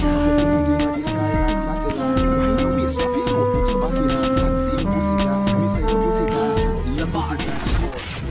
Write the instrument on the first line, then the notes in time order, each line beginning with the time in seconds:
bassoon
0.00 D4
1.02 D#4
1.97 C4
2.93 B3
3.88 C4
4.83 G3
5.80 A3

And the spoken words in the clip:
Up up your foot inna the sky like satellite. Wind your waist, drop it low, put your back in her. That's it. Your pussy da, me say your pussy da. Your pussy da.